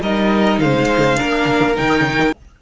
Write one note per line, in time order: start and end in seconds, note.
0.00 0.58 G3
0.00 1.16 D#4
0.00 0.60 A#4
0.00 0.59 D#5
0.59 1.19 G#3
0.59 1.17 C5
0.59 1.76 F5
1.16 1.77 A#3
1.16 1.74 D4
1.16 2.33 A#4
1.75 2.33 D#3
1.75 2.33 D#4
1.75 2.33 G5